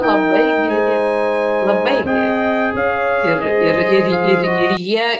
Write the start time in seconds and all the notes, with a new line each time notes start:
0.00 D#4 A#4 G5
0.66 G#3 C5 G#5
2.03 C4 G#4 D#5 G5
2.74 C#4 C#5 F5
3.40 G#3 C5 D#5
3.75 F#3
4.08 F3 F5
4.43 F#4 D#5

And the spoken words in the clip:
labai geri, labai geri. Ir, ir, ir, ir, ir, jie,